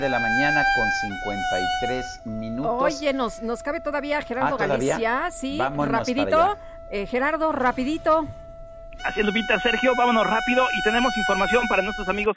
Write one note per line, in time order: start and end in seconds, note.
0.00 1.09 G5
1.09 2.18 F#5
2.18 8.98 E5
8.98 12.25 F#5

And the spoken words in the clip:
de la mañana con 53 minutos. Oye, nos, nos cabe todavía Gerardo Ah, ¿todavía? Galicia, sí, Vámonos rapidito. Eh, Gerardo, rapidito. Así es, Lupita, Sergio, vámonos rápido y tenemos información para nuestros amigos